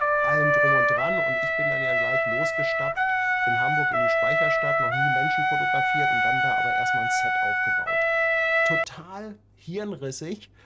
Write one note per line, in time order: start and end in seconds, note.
0.00 0.97 D5
0.97 2.94 E5
2.96 3.93 F#5
3.93 4.91 E5
4.91 7.86 F#5
7.86 8.84 E5